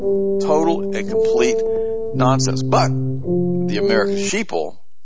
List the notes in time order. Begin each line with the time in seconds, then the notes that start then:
0.00 G3
1.08 A3
2.13 C3
3.25 F3
3.76 G3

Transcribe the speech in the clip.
Total and complete nonsense. But the American sheeple,